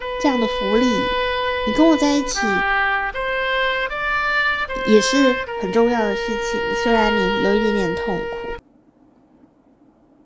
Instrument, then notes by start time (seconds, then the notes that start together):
oboe
0.00 B4
2.34 G4
3.14 C5
3.89 D5
4.68 C5
5.46 A#4